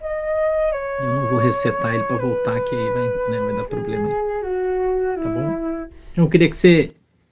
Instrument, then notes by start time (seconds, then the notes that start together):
flute
0.00 D#5
0.72 C#5
2.19 B4
3.69 G#4
4.42 F#4
5.16 E4